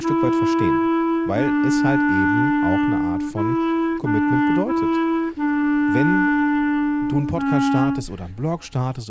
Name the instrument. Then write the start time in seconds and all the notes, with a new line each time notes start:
clarinet
0.00 E4
1.32 D4
3.33 E4
4.01 D4
4.64 E4
5.36 D4
7.33 C#4